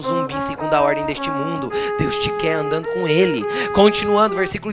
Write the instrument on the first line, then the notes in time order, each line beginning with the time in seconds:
trombone
0.02 C4
0.29 C#4
0.58 D#4
1.15 C#4
1.70 G#4
2.82 A#4
3.40 G#4
4.26 G4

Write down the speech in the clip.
zumbi segundo a ordem deste mundo. Deus te quer andando com Ele. Continuando, versículo